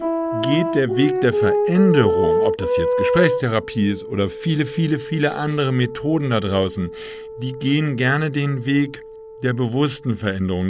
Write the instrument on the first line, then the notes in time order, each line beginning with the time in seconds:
horn
0.00 E4
0.87 F#4
1.29 G#4
1.75 A4
2.58 B4
3.45 A4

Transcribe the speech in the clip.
geht der Weg der Veränderung, ob das jetzt Gesprächstherapie ist oder viele, viele, viele andere Methoden da draußen, die gehen gerne den Weg der bewussten Veränderung.